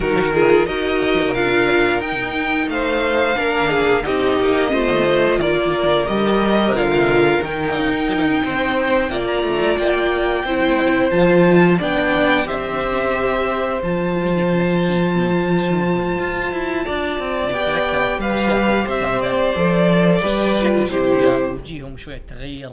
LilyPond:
<<
  \new Staff \with { instrumentName = "violin" } { \time 4/4 \tempo 4 = 89 ais'4 dis''4 f''4 g''4 | f''2 dis''2 | d''4 dis''4 f''4 g''4~ | g''4.~ g''16 ais''8. g''4.~ |
g''8 a''4 g''4 e''4.~ | e''8 a''2.~ a''8~ | a''2 g''4 f''4 | e''8 d''2~ d''8 c''4 | }
  \new Staff \with { instrumentName = "violin" } { \time 4/4 fis'8 gis'8 ais'2. | c''4 ais'8 gis'8 g'4 c''4 | ais'1~ | ais'8 c''4 d''2 c''8~ |
c''4. d''4 c''4.~ | c''1~ | c''4 d''2 b'4 | c''2 b'4 g'4 | }
  \new Staff \with { instrumentName = "viola" } { \time 4/4 dis'8 f'8 fis'4 f'4 dis'4~ | dis'4 d'4 dis'4 f'4~ | f'4 g'4 f'4 dis'4~ | dis'4. f'2 e'8~ |
e'8 f'4 d'4 g'4.~ | g'8 f'2.~ f'8~ | f'2 g'2~ | g'4 a'4 g'8 f'8 e'4 | }
  \new Staff \with { instrumentName = "cello" } { \time 4/4 dis4 dis'4 d'4 dis'4 | a4 ais4 c'8 ais8 a4 | ais4 g4 d4 dis8 dis'8~ | dis'8 c'4 ais8 a8 ais4 c'8~ |
c'8 f4 b4 c'4.~ | c'8 f2.~ f8 | f'8 e'8 d'8 c'8 b4 g4 | c'4 f4 g4 c4 | }
>>